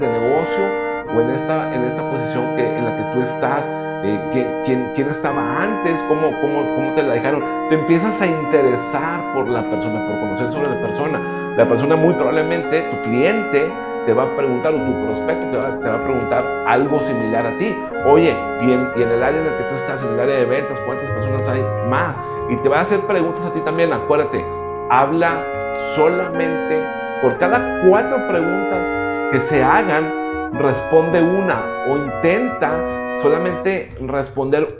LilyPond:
<<
  \new Staff \with { instrumentName = "trumpet" } { \time 4/4 \tempo 4 = 57 f''4 g''2.~ | g''4 gis''4 g''4 f''4~ | f''4 fis''4 gis''4. fis''8 | f''4 fis''2 f''4 |
dis''4 f''4 fis''4 dis''4~ | dis''4 cis''2. | f''4 g''4 gis''8 fis''8 f''4 | fis''4 gis''4 fis''8 e''8 dis''4 | }
  \new Staff \with { instrumentName = "horn" } { \time 4/4 ais'1~ | ais'1~ | ais'2 gis'2~ | gis'4 ais'4 gis'2~ |
gis'4 cis''2. | c''4 gis'2. | cis''2 dis''4 ais'4~ | ais'4 cis''2 b'4 | }
  \new Staff \with { instrumentName = "trombone" } { \time 4/4 d'4 dis'2.~ | dis'4 f'4 dis'4 f'4~ | f'4 dis'4. cis'8 dis'4 | cis'2 dis'4 cis'4 |
dis'4 cis'4 ais'4 gis'4~ | gis'8 fis'8 f'2. | gis'4 ais'4 gis'2 | fis'4 e'4 fis'2 | }
  \new Staff \with { instrumentName = "tuba" } { \time 4/4 ais4 dis2. | dis'4 d'4 dis'2 | d'4 dis'4 f4 c'4 | cis'4 ais4 c'4 cis'4 |
c'4 ais8 gis8 fis4 gis4 | gis,4 cis2. | cis'4 c'8 ais8 c'4 d'4 | dis'4 cis'8 b8 ais4 b4 | }
>>